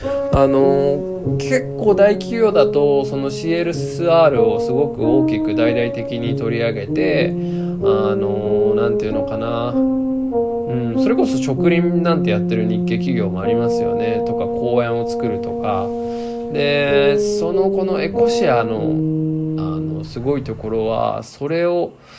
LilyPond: \new Staff \with { instrumentName = "tuba" } { \time 4/4 \tempo 4 = 96 cis'4 fis4 cis4 fis4 | gis2 cis4 ais4 | dis'4 cis'4 cis4 dis8 f8~ | f8 g4 gis4 cis'4 c'8~ |
c'8 ais4 c'4 f4.~ | f4. ais2~ ais8~ | ais2. gis4 | g4 ais4 dis2 | }